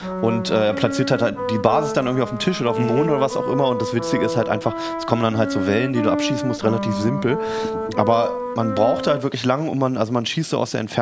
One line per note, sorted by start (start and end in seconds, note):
0.01 0.67 F#3
0.67 1.32 C#4
1.35 1.63 B3
1.63 1.96 A3
1.99 2.64 G#3
2.64 3.28 A3
3.28 3.94 B3
3.96 4.62 E3
4.62 5.27 E4
5.29 5.93 C#4
5.93 6.58 D4
6.61 7.26 G3
7.27 7.91 A3
7.91 8.57 B3
8.57 9.20 C4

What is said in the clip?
und äh, er platziert halt, halt die Basis dann irgendwie auf dem Tisch oder auf dem Boden oder was auch immer und das Witzige ist halt einfach, es kommen dann halt so Wellen, die du abschießen musst, relativ simpel, aber man braucht halt wirklich lang und man, also man schießt so aus der Entfernung